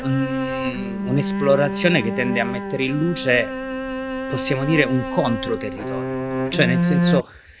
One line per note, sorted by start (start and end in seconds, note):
0.00 0.72 C4
0.74 2.87 G3
2.87 5.76 C4
5.80 6.52 C3
6.52 7.20 F3